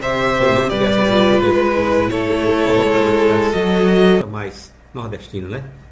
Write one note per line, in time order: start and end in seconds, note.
0.00 0.71 C3
0.00 1.06 G4
0.00 0.69 C5
0.00 0.69 E5
0.69 1.39 G3
0.69 2.11 B4
0.69 1.40 D5
1.06 1.75 F4
1.39 2.10 G#3
1.39 2.09 B4
1.75 3.51 E4
2.09 2.81 A3
2.09 4.21 A4
2.09 3.51 C#5
2.83 3.54 G#3
3.51 4.21 F#3
3.51 4.21 F#4
3.51 4.21 D#5